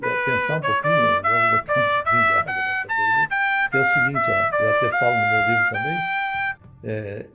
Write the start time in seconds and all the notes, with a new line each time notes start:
0.01 B4
0.62 C#5
0.83 D5
1.23 E5
1.68 D5
2.05 E5
2.46 F#5
2.88 A5
3.30 G5
3.71 F5
4.14 E5
4.51 D5
4.91 F5
5.73 G5